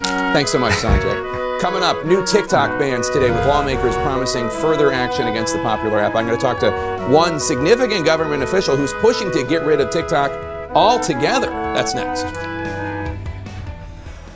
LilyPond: <<
  \new Staff \with { instrumentName = "flute" } { \time 4/4 \tempo 4 = 146 fis''4 e''2 dis''4 | cis''2 b'4 dis''4 | f''4 fis''4 dis''4 e''4 | fis''4 gis''2. |
fis''4 e''4 dis''2~ | dis''2. e''4~ | e''2 fis''4 gis''4 | fis''2 gis''2 | }
  \new Staff \with { instrumentName = "oboe" } { \time 4/4 ais'4 b'4 cis''4 b'4~ | b'4 ais'4 fis'4 b'4~ | b'4 cis''4 b'2~ | b'2. cis''4~ |
cis''4 ais'4 b'2~ | b'1~ | b'2~ b'8 a'8 gis'4 | cis''4 b'2. | }
  \new Staff \with { instrumentName = "clarinet" } { \time 4/4 cis'4 gis'4 fis'2 | gis'4 fis'8 e'8 dis'4 fis'4 | gis'4 fis'2 e'4~ | e'8 dis'8 e'2. |
fis'1~ | fis'4 gis'4 a'8 fis'8 gis'4~ | gis'2 dis'4 e'4~ | e'4 dis'4 e'4 dis'4 | }
  \new Staff \with { instrumentName = "bassoon" } { \time 4/4 fis4 gis4 ais4 b4 | e4 fis4 b,4 b4 | ais8 gis8 ais4 b8 a8 gis8 e8 | b4 e4 e'8 dis'8 cis'8 b8 |
ais4 fis4 b2 | a4 gis4 b4 e4~ | e2 b4 cis'8 b8 | a4 b4 e2 | }
>>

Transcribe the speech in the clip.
Thanks so much, Sanjay. Coming up, new TikTok yeah. bans today with lawmakers promising further action against the popular app. I'm going to talk to one significant government official who's pushing to get rid of TikTok altogether. That's next.